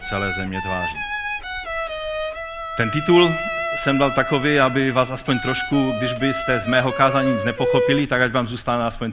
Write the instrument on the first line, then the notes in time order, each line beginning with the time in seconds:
violin
0.00 F#5
0.52 A5
0.94 G#5
1.43 F#5
1.65 E5
1.88 D#5
2.34 E5
5.26 F#5
5.72 D#5
6.19 E5
6.64 D#5
6.88 C#5
7.56 B4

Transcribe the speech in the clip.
celé země tváří. Ten titul jsem dal takový, aby vás aspoň trošku, když byste z mého kázání nic nepochopili, tak ať vám zůstane aspoň